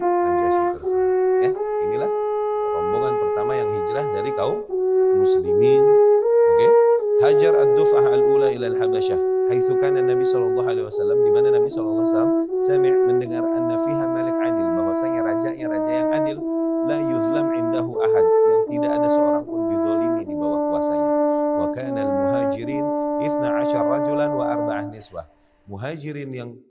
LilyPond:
\new Staff \with { instrumentName = "horn" } { \time 4/4 \tempo 4 = 77 f'4 fis'4 gis'2~ | gis'2 fis'4 gis'4 | ais'4 gis'2 fis'4~ | fis'2 gis'4 e'4 |
fis'4 e'2. | dis'4 e'2 a'4 | d'4 e'4 d'2 | cis'4 d'2. | }